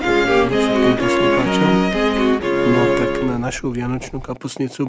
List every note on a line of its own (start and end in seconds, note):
0.00 0.27 G#3
0.00 0.50 C#4
0.00 0.25 F4
0.00 0.47 F5
0.25 0.51 A#3
0.25 0.49 G4
0.49 0.98 G#3
0.49 0.95 C4
0.49 0.73 G#4
0.49 0.99 D#5
0.73 0.97 F#4
0.95 1.19 A#3
0.95 1.90 C#4
0.95 1.44 F4
0.95 1.46 C#5
1.19 1.42 G#3
1.44 1.91 F#3
1.44 1.91 A#4
1.44 2.40 D#5
1.92 2.40 G#3
1.92 2.39 C4
1.92 2.16 G#4
2.18 2.41 F#4
2.39 3.36 C#3
2.39 3.33 G#3
2.39 3.36 F4
2.39 3.35 C#5